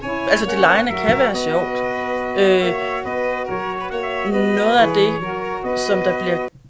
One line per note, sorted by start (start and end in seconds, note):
0.00 0.45 C#4
0.00 0.44 E4
0.00 0.86 C#5
0.00 0.44 G#5
0.44 0.88 A#3
0.44 0.87 C#4
0.44 0.88 F#5
0.88 1.32 F#3
0.88 4.76 F#4
0.88 1.31 A#4
0.88 1.31 E5
1.32 2.61 B3
1.32 2.62 B4
1.32 2.60 D#5
2.60 3.04 A#3
2.60 3.04 C#5
2.60 3.03 E5
3.04 3.47 B3
3.04 3.44 B4
3.04 3.47 D#5
3.44 3.90 F#3
3.44 3.77 A#4
3.44 3.90 C#5
3.80 3.91 B4
3.90 4.32 A#3
3.90 4.32 C#5
3.90 4.00 F#5
4.02 4.32 E5
4.32 4.75 B3
4.32 5.18 B4
4.32 4.75 D#5
4.76 5.19 E3
4.76 5.21 G#4
4.76 5.62 C#5
5.19 5.62 F#3
5.19 6.48 F#4
5.19 5.64 A#4
5.63 6.48 B3
5.63 6.48 B4
5.63 6.48 D#5